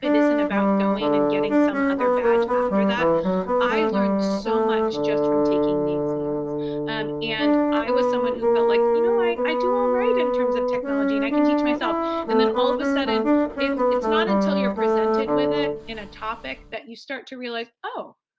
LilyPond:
\new Staff \with { instrumentName = "bassoon" } { \time 4/4 \tempo 4 = 122 d'4 g4 d4 d'8 cis'8 | b8 ais8 b8 g8 e8 fis8 b8 a8 | g4 a4 d2~ | d2. d'4 |
b4 ais2 b4~ | b2 cis'4 d'4 | e'4 a8 b8 cis'8 a8 d'8 cis'8 | b8 a8 g4 a4 d4 | }